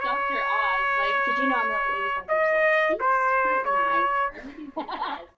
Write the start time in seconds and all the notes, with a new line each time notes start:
0.00 C#5
2.28 D#5
2.99 C5
3.64 C#5